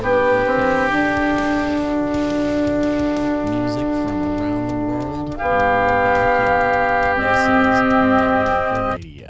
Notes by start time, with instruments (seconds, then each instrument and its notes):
0.00 bassoon B3, clarinet D4, oboe G4, flute B4
0.45 bassoon C4
0.89 bassoon D4, flute A4
1.81 oboe F#4
5.36 bassoon B3, oboe G4, flute F5
7.15 clarinet C4, bassoon C4, flute D#5